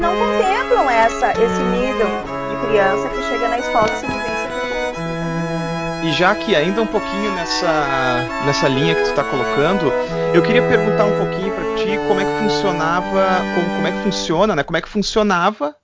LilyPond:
<<
  \new Staff \with { instrumentName = "violin" } { \time 4/4 \tempo 4 = 134 dis''4 e''2 dis''4~ | dis''4 cis''2 e''4 | fis''4 gis''4 fis''4 gis''4~ | gis''2.~ gis''8 a''8~ |
a''4. gis''4 a''4 gis''8~ | gis''8 fis''4. e''2~ | e''2~ e''8 fis''4.~ | fis''4 g''2. | }
  \new Staff \with { instrumentName = "viola" } { \time 4/4 c''4 cis''2. | c''4 gis'2. | b'1~ | b'2.~ b'8 cis''8~ |
cis''8 b'2 cis''4 gis'8~ | gis'8 cis''4 b'4 gis'4.~ | gis'4. a'2~ a'8~ | a'4 b'2. | }
  \new Staff \with { instrumentName = "trombone" } { \time 4/4 gis'2. a'4 | gis'8 fis'8 e'2. | dis'4 e'4. dis'8 e'4~ | e'1~ |
e'8 fis'4 e'2~ e'8~ | e'4. dis'4 b4.~ | b4. cis'4 d'4.~ | d'1 | }
  \new Staff \with { instrumentName = "cello" } { \time 4/4 gis4 cis'2 fis4 | gis4 cis2 cis'4 | b8 a8 gis8 a8 b4 e4~ | e4. e'4 dis'4 cis'8~ |
cis'8 dis'4 e'4 cis'4 b8~ | b8 a4 b4 e4.~ | e4. a4 d4.~ | d4 g2. | }
>>